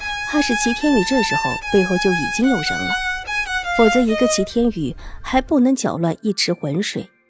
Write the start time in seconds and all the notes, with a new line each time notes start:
0.00 G#5
0.80 A5
1.61 G#5
2.43 F#5
3.27 G#5
3.46 F#5
3.64 F5
4.08 D#5